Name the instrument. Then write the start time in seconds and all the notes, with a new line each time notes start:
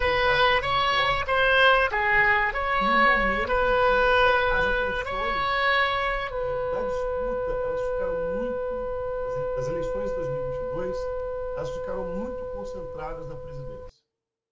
oboe
0.00 B4
0.62 C#5
1.27 C5
1.91 G#4
2.53 C#5
3.48 B4
5.05 C#5
6.30 B4